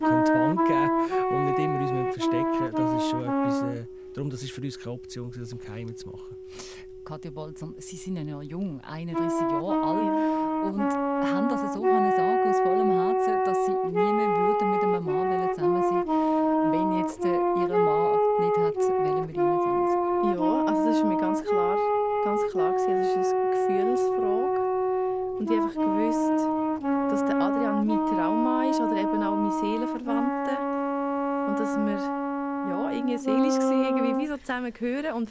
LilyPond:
\new Staff \with { instrumentName = "saxophone" } { \time 4/4 \tempo 4 = 56 dis'8 e'8 fis'4 e'8 dis'8 cis'8 fis'8~ | fis'1~ | fis'8 e'8 dis'4 cis'4 fis'4~ | fis'4 gis'4 fis'8 f'8 dis'4 |
f'8 gis'4 fis'8 f'4 dis'4 | gis'4 fis'2~ fis'8. e'16 | dis'4 cis'4 dis'2 | cis'2. c'4 | }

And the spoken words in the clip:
Hand geben können und nicht immer uns verstecken Das ist schon etwas, äh, darum, das ist für uns keine Option, das im Geheimen zu machen. Katja Bolzon, Sie sind ja noch jung, 31 Jahre alt ja. und haben das so können sagen aus vollem Herzen, dass sie nie mehr würden mit einem Mann zusammen sein, wenn jetzt äh, ihr Mann nicht hat, wollen mit ihnen zusammen sein? Ja, also das ist mich ganz klar, ganz klar gewesen. Also es ist eine Gefühlsfrage. Und ich einfach gewusst, dass der Adrian mein Trauma ist oder eben auch mein Seelenverwandte und dass wir ja irgendwie seelisch gewesen, irgendwie wie so zusammen gehören und